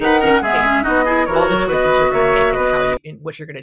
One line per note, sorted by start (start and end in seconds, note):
0.00 0.41 D#3
0.00 0.20 D#4
0.00 0.19 B4
0.00 0.43 F#5
0.19 0.42 C#4
0.19 0.41 A#4
0.41 0.84 G#3
0.41 0.64 B3
0.41 0.83 G#4
0.41 0.83 E5
0.64 0.82 C#4
0.82 1.28 B3
0.82 1.04 D#4
0.82 1.04 F#4
0.82 1.25 D#5
1.05 1.27 E4
1.05 1.26 G#4
1.25 1.49 E3
1.25 2.97 F#4
1.25 1.68 A#4
1.25 1.68 C#5
1.49 1.69 F#3
1.68 2.12 B3
1.68 2.10 B4
1.68 2.11 D#5
2.11 2.55 A#3
2.11 2.53 C#5
2.11 2.53 E5
2.53 2.97 B3
2.53 2.96 B4
2.53 2.95 D#5